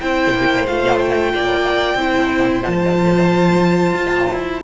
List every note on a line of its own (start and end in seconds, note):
0.00 0.34 C4
0.00 0.67 E4
0.00 1.32 C5
0.00 0.66 G5
0.34 0.67 A#3
0.66 1.33 A3
0.66 1.98 F4
0.66 0.98 F5
0.98 2.63 G5
1.33 1.94 A#3
1.33 1.98 D5
1.94 2.60 C4
1.94 2.63 E4
1.94 4.61 C5
2.63 3.94 F3
2.63 4.61 F4
2.63 4.61 A5
3.94 4.27 F4
4.32 4.61 E4